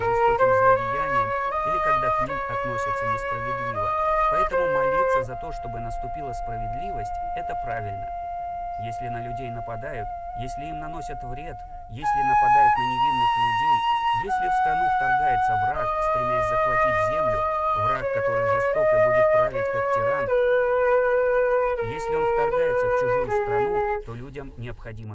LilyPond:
\new Staff \with { instrumentName = "flute" } { \time 4/4 \tempo 4 = 80 ais'8 c''8 cis''4 dis''4 cis''4~ | cis''4 dis''4 c''4 f''4~ | f''1~ | f''1 |
gis''4 ais''2 fis''4~ | fis''4 dis''2. | cis''4 dis''4 cis''4 b'4~ | b'4 ais'4 b'4 gis'4 | }